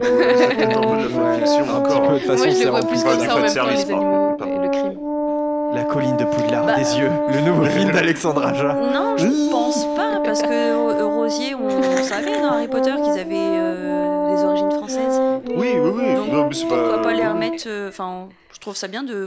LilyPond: \new Staff \with { instrumentName = "horn" } { \time 4/4 \tempo 4 = 109 b4 a4 e'8 d'8 cis'4 | fis'4 e'4 d'8 cis'8 d'4 | cis'4 d'2.~ | d'2. cis'4~ |
cis'4 d'2.~ | d'4 c'4 d'4 c'8 d'8 | e'4 d'2 c'4 | b4 c'8 d'8 e'2 | }